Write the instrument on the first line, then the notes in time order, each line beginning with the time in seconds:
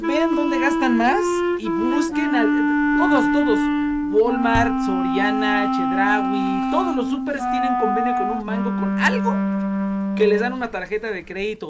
clarinet
0.00 E4
1.06 F4
1.62 E4
2.10 D4
4.23 C4
7.35 B3
8.45 G3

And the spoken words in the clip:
vean dónde gastan más y busquen al, todos, todos. Walmart, Soriana, Chedraui, todos los supers tienen convenio con un mango con algo que les dan una tarjeta de crédito